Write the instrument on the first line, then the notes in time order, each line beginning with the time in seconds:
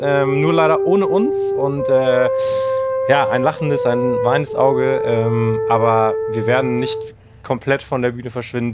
horn
0.00 G4
1.75 C5
3.55 B4
4.46 A4